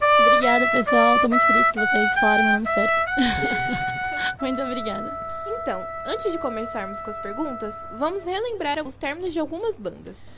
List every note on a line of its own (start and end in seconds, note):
0.00 0.41 D5
0.41 0.85 E5
0.86 1.29 D5
1.31 1.75 E5
1.76 2.15 F#5
2.15 2.59 G5
2.64 3.06 E5
3.06 4.37 F#5
4.38 8.29 E5